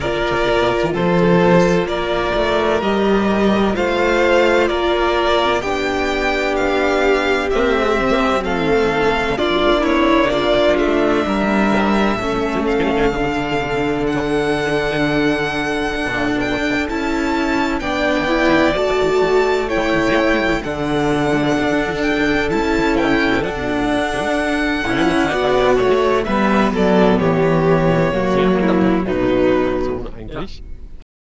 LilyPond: <<
  \new Staff \with { instrumentName = "violin" } { \time 4/4 \tempo 4 = 64 d''4 c''4 d''4 dis''4 | f''4 d''4 g''4 f''4 | e''4 f''4 d''8 cis''8 d''8 e''8~ | e''4. f''4. fis''4~ |
fis''4. g''8 a''4 g''4 | a''4 g''4 fis''4. g''8 | a''8 g''8 fis''2. | e''8 d''8 cis''2 b'4 | }
  \new Staff \with { instrumentName = "violin" } { \time 4/4 ais'4 a'4 ais'2 | c''4 ais'4 g'2~ | g'4 a'4 f'8 e'8 f'4 | ais'4 a'2.~ |
a'2. d''4~ | d''4 cis''4 a'2~ | a'2. d''8 cis''8 | b'8 a'8 g'4 fis'8 e'8 dis'4 | }
  \new Staff \with { instrumentName = "viola" } { \time 4/4 f'2. g'4 | f'2 d'2 | c'2 d'2~ | d'4 cis'4 d'2~ |
d'2 e'4 d'8 e'8 | fis'4 e'4 d'2 | e'4 d'4. e'8 fis'4 | b2 ais4 fis4 | }
  \new Staff \with { instrumentName = "cello" } { \time 4/4 ais4 f4 ais8 a8 g4 | a4 ais4 b2 | c'4 a4 ais4. a8 | g4 a4 d2~ |
d4 d'4 cis'4 b4 | a2 d4 d'4 | cis'4 d'4. cis'8 b8 a8 | g8 fis8 e4 fis4 b,4 | }
>>